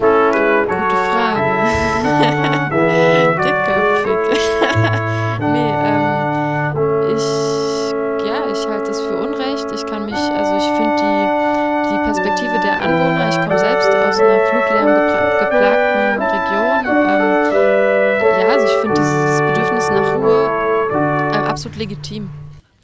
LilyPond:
<<
  \new Staff \with { instrumentName = "trumpet" } { \time 4/4 \tempo 4 = 89 a'8 b'8 cis''4 e''4 fis''4 | e''4 d''4 cis''2 | fis''2 e''2~ | e''2. fis''4~ |
fis''2 a''4 g''4 | fis''4 e''4 fis''4 g''4 | a''4 fis''4 e''2 | d''2 cis''4 d''4 | }
  \new Staff \with { instrumentName = "horn" } { \time 4/4 e'4 a'2. | gis'4 a'2.~ | a'1~ | a'1~ |
a'2. b'8 cis''8 | d''4 cis''4 d''2 | e''4 d''2 cis''4 | a'1 | }
  \new Staff \with { instrumentName = "trombone" } { \time 4/4 cis'4 fis'4 e'4 d'8 cis'8 | b4 fis'4 e'2 | d'2 cis'2~ | cis'2. d'4~ |
d'2. e'4 | a'2. b'4 | e'4 fis'8 a'8 b'4 a'8 g'8 | fis'2 e'4 fis'4 | }
  \new Staff \with { instrumentName = "tuba" } { \time 4/4 a8 gis8 fis4 cis4 d4 | e4 fis8 gis8 a4 a,4 | d2 a2~ | a2. d'4~ |
d'2 fis4 e4 | fis8 g8 a4 d'8 cis'8 b4 | cis'4 d'4 g4 a4 | d4 fis8 g8 a4 d4 | }
>>